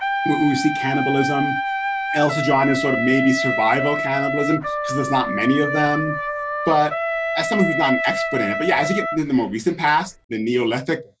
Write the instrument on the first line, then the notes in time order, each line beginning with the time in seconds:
trumpet
0.00 G5
2.29 E5
4.63 D5
6.90 E5